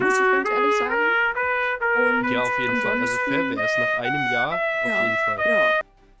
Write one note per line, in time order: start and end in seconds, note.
0.00 0.44 F#4
0.44 0.89 G#4
0.89 1.34 A#4
1.35 1.80 B4
1.80 2.22 A#4
2.22 3.56 B4
3.56 4.01 D#5
4.03 4.48 F#5
4.50 5.37 E5
5.37 5.81 D#5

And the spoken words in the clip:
muss ich ganz ehrlich sagen. Und Ja, auf jeden Fall. Also fair wäre es. Nach einem Jahr auf Ja, jeden Fall. Ja.